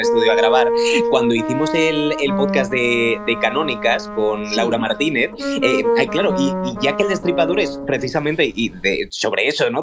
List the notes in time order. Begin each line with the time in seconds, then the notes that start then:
0.00 A#3
1.34 D#4
2.26 G3
2.68 G#3
5.38 C#4
5.60 C4
5.82 A#3
6.06 G#3
6.27 F#3
6.74 G#3
7.20 C#3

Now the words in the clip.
estudio a grabar cuando hicimos el, podcast de, Canónicas con Laura Martínez. Eh, claro, y, ya que el destripador es precisamente, y sobre eso ¿no?